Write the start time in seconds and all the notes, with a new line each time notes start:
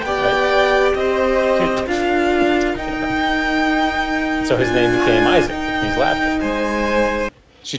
0.00 B3 G4 D5 G5
0.94 C4 C5 D#5
1.86 D4 F4 A#4 F5
2.74 D#4 G5
4.57 D4 F4 G#5
5.48 D#4 G5
6.40 G#3 C5 G#5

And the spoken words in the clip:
right? She, what are you talking about? And so his name became Isaac, which means laughter. She